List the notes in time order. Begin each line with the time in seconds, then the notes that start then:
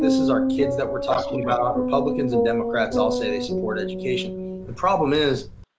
0.00 C4
0.59 C#4
1.74 B3
2.31 A#3
2.92 B3
3.48 F#3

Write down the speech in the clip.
This is our kids that we're talking about. Republicans and Democrats all say they support education. The problem is,